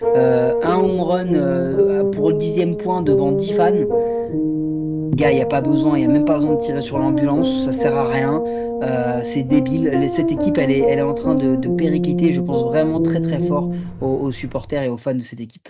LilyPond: \new Staff \with { instrumentName = "tuba" } { \time 4/4 \tempo 4 = 139 ais4. gis8 fis4 f4 | g4 gis2 g4 | gis4 ais4 dis2 | ais4 dis'4 d'4 ais4 |
dis'8 d'8 c'4 ais2~ | ais2 c'4 f'8 e'8 | d'8 c'8 ais4 c'4 f4~ | f4 ais4 e4 f4 | }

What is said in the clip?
euh, un home run pour le dixième point devant 10 fans. Gars, il n'y a pas besoin, il n'y a même pas besoin de tirer sur l'ambulance, ça sert à rien, c'est débile. Cette équipe, elle est, elle est en train de, péricliter, je pense vraiment très très fort aux, aux supporters et aux fans de cette équipe.